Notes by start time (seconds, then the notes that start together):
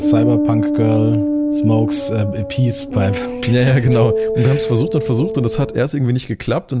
0.00 D4
1.94 C#4
2.91 B3
3.84 A3